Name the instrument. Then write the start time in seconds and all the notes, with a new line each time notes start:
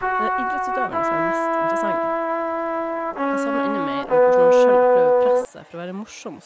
trombone
0.01 F#4
0.92 E4
3.15 C#4
4.09 B3